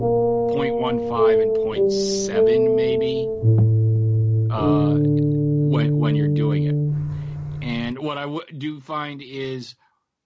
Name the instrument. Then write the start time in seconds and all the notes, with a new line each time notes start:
tuba
0.00 A#3
1.15 A3
1.74 G3
2.32 A3
3.41 A2
4.59 D3